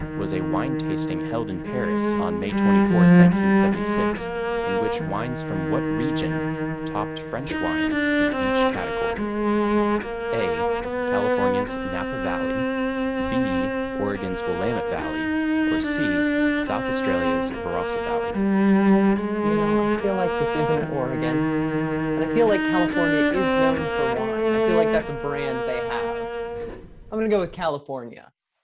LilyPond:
\new Staff \with { instrumentName = "cello" } { \time 4/4 \tempo 4 = 72 dis2 gis4 g8 f8 | g8 gis8 ais4 dis2~ | dis4 dis'8 d'8 c'8 ais8 gis4 | ais4 b4 c'2~ |
c'4 ais4 dis'4 d'4 | c'4 ais4 g4 gis4 | ais4 dis2 dis'8 d'8 | c'8 ais8 a4 ais2 | }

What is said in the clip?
was a wine tasting held in Paris on May 24th, 1976, in which wines from what region topped French wines in each category? A. California's Napa Valley, B. Oregon's Willamette Valley, or C. South Australia's Barossa Valley. You know, I feel like this isn't Oregon. And I feel like California is known for wine. I feel like that's a brand they have. I'm going to go with California.